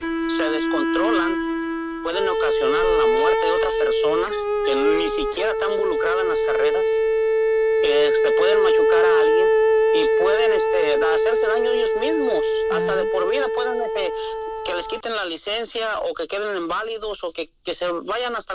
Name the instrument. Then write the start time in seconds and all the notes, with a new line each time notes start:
violin
0.00 E4
2.12 A4
4.28 G#4
5.36 A4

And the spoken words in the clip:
se descontrolan, pueden ocasionar la muerte de otra persona que ni siquiera está involucrada en las carreras. Este, pueden machucar a alguien y pueden este, hacerse daño ellos mismos. Hasta de por vida pueden este, que les quiten la licencia o que queden inválidos o que, que se vayan hasta